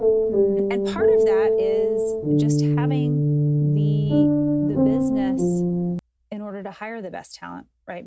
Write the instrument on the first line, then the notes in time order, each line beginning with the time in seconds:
tuba
0.00 A3
0.32 G3
0.98 A3
2.22 D3
4.09 D4
4.75 C4
5.37 F3